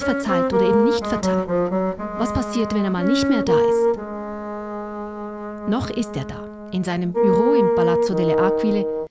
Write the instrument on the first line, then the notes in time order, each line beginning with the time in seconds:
bassoon
0.00 C#4
0.27 C4
0.51 A#3
1.00 G#3
1.21 F#3
1.46 F3
1.70 F#3
1.98 G#3
2.96 C#4
3.46 A#3
3.95 G#3
7.13 A#3
8.09 D#3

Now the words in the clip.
verteilt oder eben nicht verteilt. Was passiert, wenn er mal nicht mehr da ist? Noch ist er da. In seinem Büro im Palazzo delle Aquile